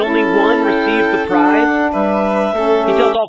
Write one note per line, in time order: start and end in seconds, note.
0.00 1.27 C#4
0.00 1.27 E4
0.00 1.89 A4
0.00 0.63 A5
0.63 1.26 G5
1.27 2.53 D4
1.27 1.92 D4
1.27 1.92 F#5
1.91 2.52 G3
1.91 2.54 B4
1.91 3.16 E5
2.52 3.15 A3
2.52 3.16 C#4
2.52 2.87 A4
2.87 3.16 G4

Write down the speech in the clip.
only one receives the prize? He tells all